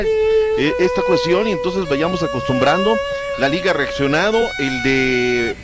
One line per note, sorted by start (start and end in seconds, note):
0.02 0.64 A4
0.64 1.84 B4
1.84 4.30 C#5
4.30 5.52 F#5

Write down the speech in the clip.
el eh, esta cuestión y entonces vayamos acostumbrando. La liga ha reaccionado, el de